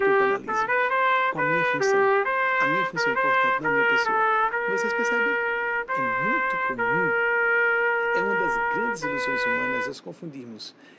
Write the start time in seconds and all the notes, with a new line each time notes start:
0.00 G4
0.47 A4
0.67 B4
0.90 C5
1.37 B4
1.79 G4
2.24 C5
2.95 A#4
3.15 C5
3.63 A#4
4.05 A4
4.52 A#4
5.88 C5
6.77 A#4
9.01 B4